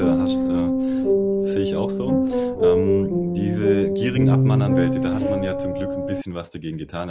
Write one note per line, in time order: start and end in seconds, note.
0.00 1.03 C4
1.04 2.07 G3
2.07 2.30 C4
2.30 2.56 B3
2.59 2.84 A3
2.85 3.10 G3
3.10 3.61 F3
3.61 4.12 G3
4.14 4.66 C3
4.67 5.19 C4
5.21 6.22 C#4